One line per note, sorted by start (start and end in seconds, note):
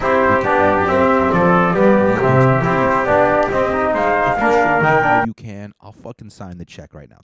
0.00 0.43 C4
0.00 0.43 E4
0.00 1.34 G4
0.00 0.44 C5
0.43 0.86 B3
0.43 0.87 D4
0.43 0.88 D5
0.86 1.30 C4
0.86 1.74 C4
0.86 1.31 E5
1.31 1.73 F3
1.31 1.74 A4
1.31 2.19 D5
1.73 2.17 G3
1.73 2.18 B3
1.73 3.93 G4
2.18 2.62 C3
2.18 2.62 C4
2.18 2.64 E5
2.62 3.04 C4
2.62 3.06 E4
2.62 3.05 C5
3.04 3.48 B3
3.04 3.51 D4
3.04 3.49 D5
3.50 3.94 C4
3.50 3.72 C4
3.50 3.94 D#5
3.72 4.38 D#4
3.93 4.37 G#3
3.93 4.37 C5
3.93 4.82 F5
4.38 4.81 A#3
4.38 4.82 D4
4.38 5.25 A#4
4.81 5.25 D#3
4.81 5.02 D#4
4.81 5.25 G5
5.02 5.24 D4